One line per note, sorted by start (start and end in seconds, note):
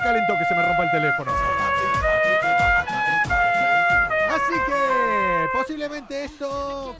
0.00 1.22 F5
1.24 2.01 C#5
2.01 2.42 D#5
2.42 2.83 F5
2.85 3.26 G#5
3.28 4.09 F5
4.09 4.29 D#5
4.29 4.50 C#5
4.51 4.69 C5
4.69 4.89 C#5
4.89 5.71 C5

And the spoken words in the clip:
calentó que se me rompa el teléfono. Así que posiblemente esto